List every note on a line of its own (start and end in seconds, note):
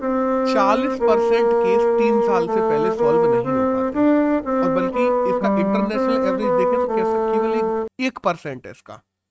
0.00 0.98 C4
0.99 2.46 A#3
2.46 2.95 A3
2.96 3.43 A#3
3.43 3.92 C4
3.93 4.42 D4
4.44 4.92 C4
4.92 5.40 B3
5.40 5.89 G3
5.93 6.39 C4
6.39 6.87 B3
6.87 7.85 A3